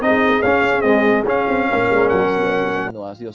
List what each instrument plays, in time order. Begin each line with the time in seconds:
0.00 tuba C4, trombone D#4, horn G#4, trumpet D#5
0.42 tuba C#4, trombone C#4, trumpet F5
0.81 trombone G#3, tuba C4, trumpet D#5
1.25 tuba C#4, trombone C#4, trumpet F5
1.48 tuba C4
1.69 tuba A#3, horn A#4
1.89 tuba G#3
2.08 tuba F#3, trumpet F#5